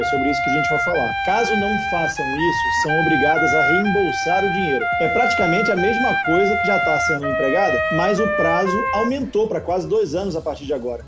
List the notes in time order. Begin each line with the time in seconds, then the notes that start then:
0.00 F5
0.94 G5
2.15 G#5
2.38 A#5
2.88 G5
3.35 F5
3.84 G5
4.80 F5
5.76 G5
6.24 F5
7.22 D#5
8.16 D5
8.65 C5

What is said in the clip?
É sobre isso que a gente vai falar. Caso não façam isso, são obrigadas a reembolsar o dinheiro. É praticamente a mesma coisa que já está sendo empregada, mas o prazo aumentou para quase dois anos a partir de agora.